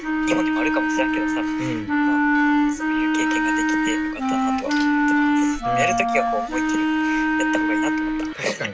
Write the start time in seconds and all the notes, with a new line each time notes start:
0.00 D#4
1.85 D4
2.76 D#4
4.16 C4
4.66 D4
5.58 A#3
6.48 D#4